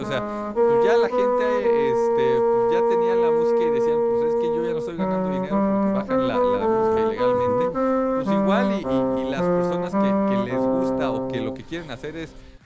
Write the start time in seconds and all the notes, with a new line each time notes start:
0.00 G#3
0.54 A#3
1.09 B3
1.61 A#3
4.97 F#3
5.49 G3
6.07 C4
6.31 B3
6.58 A3
7.15 B3
7.73 C4
8.24 G3
8.82 C3
9.35 F3
9.91 G3
10.47 C3